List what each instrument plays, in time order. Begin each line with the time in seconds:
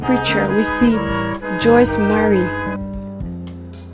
0.00 bassoon G#2, clarinet B3, oboe D#4, flute G#4
0.23 clarinet C#4, flute A#4
0.44 bassoon G#3, clarinet D#4, oboe G#4, flute B4
0.89 bassoon G3, clarinet E4, oboe A#4, flute C#5
1.40 bassoon G#3, clarinet D#4, oboe G#4, flute B4
1.86 bassoon D#3, oboe G4, flute A#4
2.29 bassoon G#3, oboe G#4, flute B4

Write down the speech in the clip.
preacher, we see Joyce Meyer,